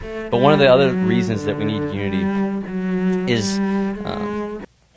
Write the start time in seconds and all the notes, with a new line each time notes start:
0.01 A3
0.31 G3
0.66 F#3
1.31 D3
1.95 G3
2.66 F#3
3.30 G3
3.94 G#3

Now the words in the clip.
But one of the other reasons that we need unity is, um,